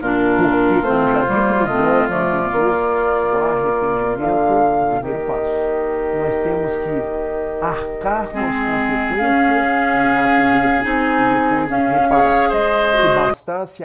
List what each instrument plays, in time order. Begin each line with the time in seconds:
0.00 bassoon A#2, clarinet D4, oboe F4, flute A#4
0.81 bassoon A3, clarinet C4, flute C5
1.27 bassoon G3, clarinet A#3
1.65 bassoon A3, clarinet C4, flute D#5
2.08 bassoon F3, clarinet A3, flute D5
2.52 clarinet A#3, bassoon A#3
4.18 bassoon D3, flute F5
5.00 bassoon D#3, oboe G4, flute D#5
8.32 bassoon G#3, clarinet C4, oboe G#4
9.16 clarinet C#4, bassoon C#4, flute F5
10.82 bassoon C4, clarinet D#4, flute G#5
11.68 clarinet C#4, bassoon C#4, flute F5
12.10 clarinet G#4, oboe C#5
12.48 bassoon G#3, oboe C5, flute D#5
12.93 clarinet F#4